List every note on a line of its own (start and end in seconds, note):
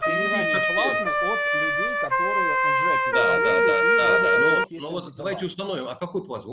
0.01 1.04 D#5
1.04 2.07 D5
2.10 3.12 C5
3.12 4.64 A#4